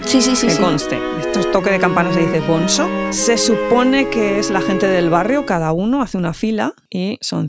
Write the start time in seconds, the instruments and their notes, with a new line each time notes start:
0.00 cello G#3, viola B3, violin G#4 E5
0.41 cello A#3, viola C#4
0.77 cello B3, viola D#4, violin F#4 D#5
1.20 viola F4, violin G#4
1.58 cello F#3, viola F#4, violin A#4 C#5
1.99 viola E4
2.37 cello G3, viola D#4, violin D#5
2.75 violin C#5
3.15 cello G#3, violin G#4 C5
3.97 cello C#3, viola E4, violin C#5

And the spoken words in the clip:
Sí, sí, sí. que sí. conste. Estos toques de campana se dice bonso. Se supone que es la gente del barrio, cada uno hace una fila y son